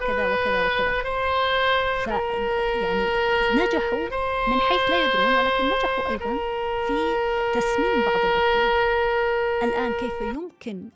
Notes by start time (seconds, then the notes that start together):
0.00 B4
1.03 C5
2.09 A#4
4.11 C5
6.20 A#4